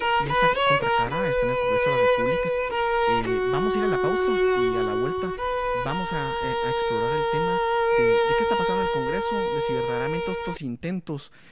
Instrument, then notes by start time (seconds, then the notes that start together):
violin
0.00 A#4
0.28 B4
0.55 C#5
0.80 A#4
1.10 B4
2.70 A#4
3.25 F#4
5.37 B4
5.87 A#4